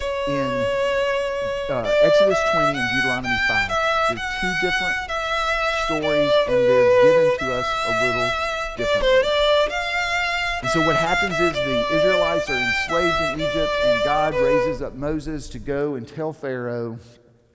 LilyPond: \new Staff \with { instrumentName = "violin" } { \time 4/4 \tempo 4 = 130 cis''1 | d''4 e''4 fis''4 g''4 | e''4 fis''2 e''4~ | e''4 d''4 b'2 |
e''2. d''8 c''8 | d''4 f''2 e''4 | f''8 e''8 d''2 g''4 | e''4 d''2 b'4 | }